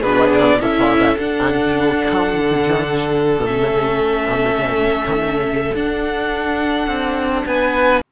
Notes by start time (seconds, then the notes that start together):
0.00 B3 D4 G#4 B4
0.34 D5
0.60 C#4 E4 A4 E5
1.18 D4 F#5
2.33 D3
3.42 A3 C#4 E5
5.74 D4 F#5
6.87 C4
7.45 B3 B4 G#5